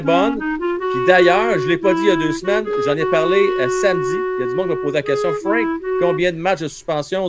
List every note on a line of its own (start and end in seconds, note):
0.00 0.37 C#4
0.37 0.57 D#4
0.58 0.78 F4
0.78 1.79 F#4
1.79 2.40 E4
2.41 2.61 F#4
2.62 2.97 G#4
2.97 4.98 F#4
5.03 5.41 G#4
5.41 5.79 E4
5.79 6.20 F#4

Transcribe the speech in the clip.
bonne. Puis d'ailleurs, je ne l'ai pas dit il y a deux semaines, j'en ai parlé euh, samedi. Il y a du monde qui m'a posé la question Frank, combien de matchs de suspension?